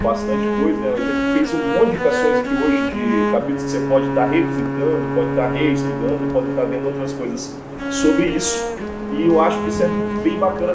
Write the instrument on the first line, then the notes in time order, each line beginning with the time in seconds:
cello
0.00 G#3
0.97 C#4
1.45 A#3
1.97 B3
2.45 C#4
2.92 G#3
3.39 C#3
7.78 C#4
8.28 A#3
8.79 G#3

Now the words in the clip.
bastante coisa, né? a gente fez um monte de indicações aqui hoje de capítulos que você pode estar revisitando, pode estar reestudando, pode estar vendo outras coisas sobre isso. E eu acho que isso é bem bacana